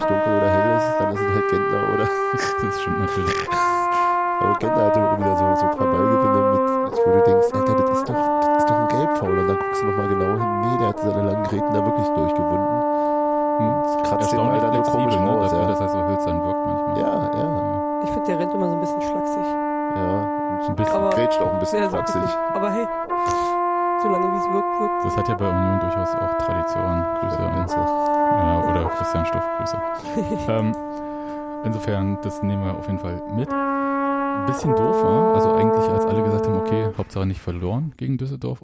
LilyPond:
\new Staff \with { instrumentName = "trombone" } { \time 4/4 \tempo 4 = 52 dis'4 g'2 f'4 | dis'8 d'8 c'4 ais8 c'8 d'4 | g'4 f'8 dis'8 d'2~ | d'1~ |
d'2 dis'4 e'4 | f'2 e'2 | d'4 e'4 d'2~ | d'4 cis'4 a2 | }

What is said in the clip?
es dunkel oder hell ist, dann ist es halt Gentner oder. Das stimmt natürlich. Aber Gentner hatte auch wieder so, so ein paar Ballgewinne mit, wo du denkst, Alter, das ist doch, das ist doch ein Gelbfoul. Und dann guckst du nochmal genau hin, nee, der hat seine langen Gräten da wirklich durchgewunden. Hm. Und kratzt den Ball dann so komisch ne, raus, dafür, ja. dass er so hölzern wirkt manchmal. Ja, ja, Ja. Ich finde, der rennt immer so ein bisschen schlaksig. Ja. Und Ein bisschen. Aber- grätscht auch ein bisschen Ja, so ein flachsig. bisschen. Aber hey, solange wie es wirkt, wirkt Das hat ja bei Union durchaus auch Tradition. Grüße Ja, an Menze. Ja, oder Christian Stoff, Grüße. ähm, insofern, das nehmen wir auf jeden Fall mit. Bisschen doof war, also eigentlich als alle gesagt haben, okay, Hauptsache nicht verloren gegen Düsseldorf,